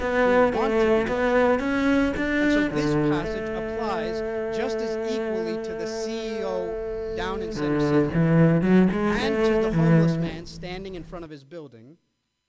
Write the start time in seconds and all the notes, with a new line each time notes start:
0.00 B3
0.53 A3
1.08 B3
1.59 C#4
2.16 D4
2.70 D3
3.23 A3
7.55 D3
8.13 E3
8.61 F#3
8.91 G#3
9.20 A3
9.72 E3